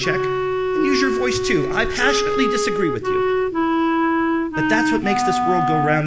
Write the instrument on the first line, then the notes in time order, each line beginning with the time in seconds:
clarinet
0.01 F#4
1.98 G#4
3.01 F#4
3.51 E4
4.50 D#4
5.01 B3